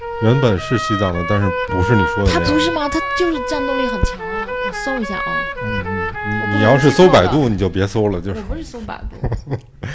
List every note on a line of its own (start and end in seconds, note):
0.00 0.56 A#4
0.57 1.12 D#5
1.13 1.40 C#5
1.40 1.68 B4
1.68 2.23 A#4
2.26 2.79 B4
2.79 3.33 C#5
3.33 4.16 B4
4.18 4.46 A4
4.47 4.72 B4
4.72 4.99 G#4
5.02 5.55 C#5
5.55 5.83 B4
5.84 6.12 A4
6.13 7.24 G#4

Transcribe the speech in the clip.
原本是西藏的，但是不是你说的它那样。不是吗？它就是战斗力很强啊！我搜一下啊，嗯嗯，你你要是搜百度，你就别搜了，就是我不是搜百度，